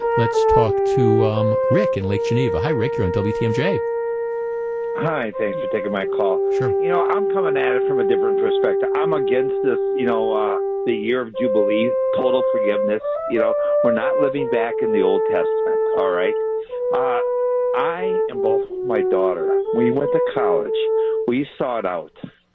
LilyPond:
\new Staff \with { instrumentName = "horn" } { \time 4/4 \tempo 4 = 90 ais'8 a'8 g'4 c''4 ais'4~ | ais'1 | c''4 g'2.~ | g'1~ |
g'4 c''2~ c''8 d''16 e''16 | d''4 c''8 ais'8 a'2~ | a'4 b'2 a'8 g'8 | fis'4 g'8 a'8 b'8 gis'8 a'4 | }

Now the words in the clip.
Let's talk to um, Rick in Lake Geneva. Hi, Rick. You're on WTMJ. Hi, thanks for taking my call. Sure. You know, I'm coming at it from a different perspective. I'm against this, you know, uh, the year of Jubilee, total forgiveness. You know, we're not living back in the Old Testament, all right? Uh, I and both my daughter, we went to college. We sought out